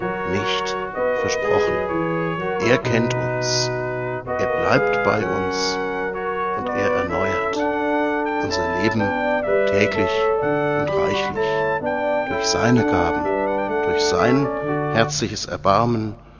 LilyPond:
<<
  \new Staff \with { instrumentName = "trumpet" } { \time 4/4 \tempo 4 = 127 cis''2 dis''2 | cis''2 b'2~ | b'4 dis''4 f''4 fis''4~ | fis''4 cis''4 d''4 e''4 |
fis''4. g''8 a''4 g''4 | e''2 fis''4 b''4 | a''4 g''2 fis''4 | e''8 fis''16 g''16 fis''4 e''8 d''4. | }
  \new Staff \with { instrumentName = "horn" } { \time 4/4 ais'2 b'2~ | b'4 ais'4 fis'2~ | fis'4 b'2 ais'4~ | ais'2 b'4 a'4~ |
a'2. d''4~ | d''4 cis''4 d''2 | cis''4 d''4 a'2 | b'4 a'2. | }
  \new Staff \with { instrumentName = "trombone" } { \time 4/4 fis'2. gis'4~ | gis'4 fis'8 e'8 dis'2~ | dis'4 fis'4 gis'4 cis'4~ | cis'4 fis'2 e'4 |
d'2 e'4 d'4 | b'4 a'2 g'8 fis'8 | e'4 d'4 e'4 d'4~ | d'2 cis'4 fis'4 | }
  \new Staff \with { instrumentName = "tuba" } { \time 4/4 fis2 b8 ais8 gis8 fis8 | e4 fis4 b,2~ | b,4 b8 ais8 gis4 fis4~ | fis2 b4 cis'4 |
d'2 cis'4 b4 | g4 a4 d4 g4 | a4 b4 cis'4 d'4 | g4 a2 d4 | }
>>